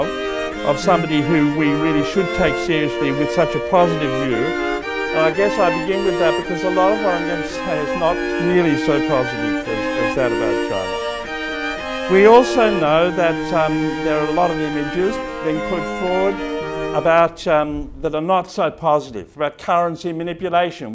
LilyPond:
<<
  \new Staff \with { instrumentName = "violin" } { \time 4/4 \tempo 4 = 112 dis''4 f''2 dis''4 | f''4 d''2 dis''4 | f''4 g''4 a''4 ais''4 | g''2 gis''2 |
g''2 gis''4 ais''4~ | ais''4 g''4 gis''2 | g''1~ | g''4 f''4. dis''4. | }
  \new Staff \with { instrumentName = "violin" } { \time 4/4 g'4 c''8 gis'8 ais'2 | c''4 ais'2 gis'8 g'8 | f'4 ais'4 c''4 d''4 | ais'2 c''4 ais'4~ |
ais'2 c''4 ais'4 | d''4 dis''2 d''4 | ais'1 | c''2 ais'2 | }
  \new Staff \with { instrumentName = "viola" } { \time 4/4 dis'2 d'4 g'4 | f'2. dis'4 | ais'8 gis'8 g'8 f'8 dis'4 f'4 | dis'2. f'4 |
dis'4~ dis'16 d'8. dis'4 f'4 | ais'2 c''4 f'4 | dis'1~ | dis'2 d'4 g'4 | }
  \new Staff \with { instrumentName = "cello" } { \time 4/4 c'8 ais8 gis8 f8 ais4 dis4 | a4 ais2 c'4 | d'4 dis'8 d'8 c'4 ais4 | dis'4 d'4 c'4 d'4 |
dis'4 d'4 c'4 d'4 | ais4 dis'8 d'8 c'4 ais4 | dis2. dis'8 d'8 | c'8 ais8 gis4 ais4 dis4 | }
>>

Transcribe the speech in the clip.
of of somebody who we really should take seriously with such a positive view. And I guess I begin with that because a lot of what I'm going to say is not nearly so positive as, as that about China. We also know that um, there are a lot of images being put forward about um, that are not so positive, about currency manipulation.